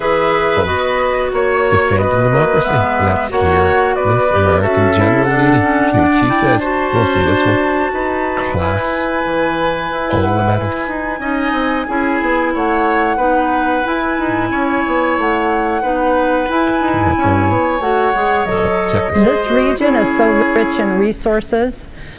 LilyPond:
<<
  \new Staff \with { instrumentName = "flute" } { \time 4/4 \tempo 4 = 91 e''4 dis''4 cis''4 dis''4 | e''4 fis''4 d''4 e''4 | fis''4. g''8 a''2~ | a''4 gis''2~ gis''8 fis''8 |
gis''2. fis''4~ | fis''4 gis''2 fis''4~ | fis''4 gis''2 fis''4 | dis''2 cis''2 | }
  \new Staff \with { instrumentName = "oboe" } { \time 4/4 b'2 cis''4 b'4~ | b'4 cis''4 b'4 a'4~ | a'4 d''4 c''2 | b'1~ |
b'4 dis''4 gis'4 cis''4 | b'2 cis''2 | b'2 cis''2~ | cis''4 c''4 gis'2 | }
  \new Staff \with { instrumentName = "clarinet" } { \time 4/4 gis'4 fis'2. | b4 fis'4. g'8 fis'8 e'8 | d'8 cis'8 d'8 e'8 fis'2~ | fis'4 e'2.~ |
e'4 dis'4 e'2 | dis'4 e'2. | dis'4 e'2 fis'8 gis'8 | a'4 gis'8 fis'8 e'2 | }
  \new Staff \with { instrumentName = "bassoon" } { \time 4/4 e4 b4 ais4 b8 ais8 | gis4 ais4 b4 cis'4 | d'2~ d'8 cis'8 d'4 | dis'4 e'4 e4 e'4~ |
e'8 dis'8 cis'8 c'8 cis'8 b8 a4 | b4 e'8 dis'8 cis'8 b8 a4 | b4 e'8 dis'8 cis'8 b8 a8 gis8 | fis4 gis4 cis'2 | }
>>